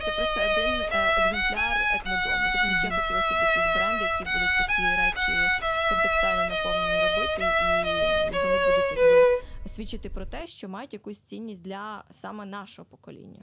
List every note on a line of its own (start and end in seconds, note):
0.00 0.90 D#5
0.90 1.33 E5
1.33 1.55 F#5
1.55 2.00 G#5
2.05 2.90 F#5
2.90 4.24 E5
4.25 4.68 F#5
4.68 5.13 G#5
5.15 5.60 F#5
5.61 6.49 E5
6.49 7.38 D#5
7.39 7.83 E5
7.84 8.28 D#5
8.32 8.96 C#5
8.96 9.40 B4